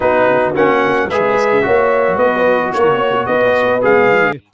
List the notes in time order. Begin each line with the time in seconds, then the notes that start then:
0.00 B3 D#4 F#4 B4
0.54 A#3 C#4 F#5
1.08 G#3 G#4 B4 E5
1.62 A#3 F#4 C#5
2.16 B3 B4 D#5
2.72 A#3 A#4 C#5
2.97 C#5
3.26 B3 B4 D#5
3.81 G#3 G#4 F5